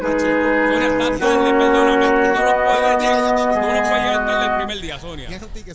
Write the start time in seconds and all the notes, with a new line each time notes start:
0.00 G#3 D#4 G#4 B4
1.19 A#3 C#4 F#4 C#5
2.35 B3 D#5
3.54 G#3 G#4
4.11 F#4